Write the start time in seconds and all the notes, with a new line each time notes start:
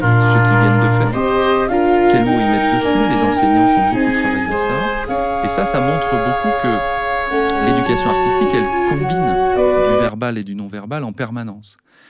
0.00 A#2 D4 F4 A#4
1.11 C4 G4 C5 D#5
1.68 D4 F4 A#4 F5
2.24 D#4 G5
2.80 A#3 D4 G#5
3.36 D#4 G5
3.92 C4 G#4 G#5
4.47 G#3 G#4 C5
5.07 C#4 C#5 F5
7.29 A3 C#4 F#5
7.55 G#3
7.84 F#3 F#4 A5
8.38 C#4 G#5
8.71 F4
8.96 F#3 F#4 F#5
9.55 B3 B4 D5